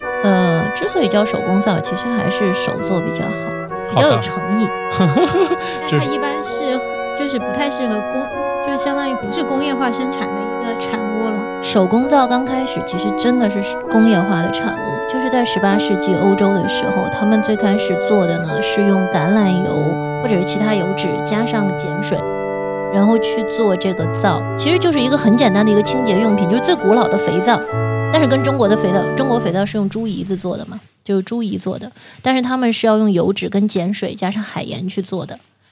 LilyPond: <<
  \new Staff \with { instrumentName = "trumpet" } { \time 4/4 \tempo 4 = 65 d''4 fis''4 d''4 e''4 | cis''2. fis''4 | gis''4. fis''2~ fis''8~ | fis''2. g''4 |
a''4 fis''4 g''4 fis''4 | g''4 fis''2. | e''2. d''4 | e''8 fis''16 g''16 fis''4 e''4 d''4 | }
  \new Staff \with { instrumentName = "horn" } { \time 4/4 b'4 cis''4 b'4. cis''8 | ais'2~ ais'8 b'8 cis''4 | dis''4 cis''4 ais'2~ | ais'4 b'2. |
a'2 b'8 cis''8 d''4 | cis''4 a'2. | b'4 a'4. g'8 fis'4 | b'4 a'4. g'8 fis'4 | }
  \new Staff \with { instrumentName = "trombone" } { \time 4/4 fis'2. g'4 | fis'1~ | fis'4 f'4 cis'2~ | cis'4 dis'8 e'8 fis'8 dis'8 e'4~ |
e'4 d'2 b4 | e'4 d'2.~ | d'2 cis'4 d'4~ | d'2 cis'4 a4 | }
  \new Staff \with { instrumentName = "tuba" } { \time 4/4 b4 ais4 b4 e4 | fis2~ fis8 gis8 ais4 | b4 cis'4 fis2~ | fis4 b8 cis'8 dis'8 b8 e'4 |
cis'4 d'4 b4 g4 | a4 d2. | g4 a4 a,4 d4 | g4 a4 a,4 d4 | }
>>